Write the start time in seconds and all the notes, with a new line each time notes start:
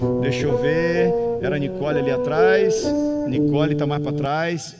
0.00 B2
0.47 B3
0.95 A#3
1.41 F#3
1.89 B3
2.35 A3
2.83 D4
3.33 D3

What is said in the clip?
deixa eu ver. Era a Nicole ali atrás. Nicole está mais para trás.